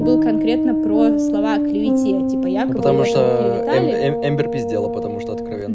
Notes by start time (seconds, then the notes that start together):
0.00 D#4
0.92 D4
1.85 C4
2.79 A#3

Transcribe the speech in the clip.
был конкретно про слова о клевете, типа Ну, якобы потому её там что. Эм- Эм- Эмбер пиздела, потому что откровенно.